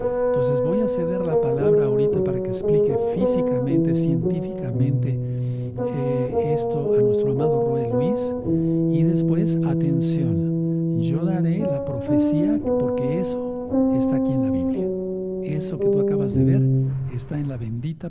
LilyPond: \new Staff \with { instrumentName = "tuba" } { \time 4/4 \tempo 4 = 114 b2~ b8 ais8 gis4 | fis4 gis8 ais8 b4 e4 | fis4 b,2 b4 | ais4 gis4 ais4 b4 |
e1~ | e2 cis'4 d'4 | b2 c'2 | fis2 g4 c4 | }